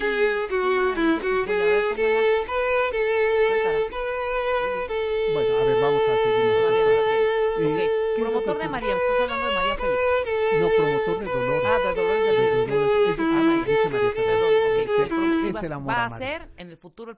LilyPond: \new Staff \with { instrumentName = "violin" } { \time 4/4 \tempo 4 = 123 gis'4 fis'4 e'8 fis'8 gis'4 | a'4 b'4 a'2 | b'2 a'2~ | a'1~ |
a'2 b'4 cis''4 | b'4 a'2 b'4~ | b'8 a'4. gis'4 e'4 | a'8 gis'8 a'4. gis'8 e'4 | }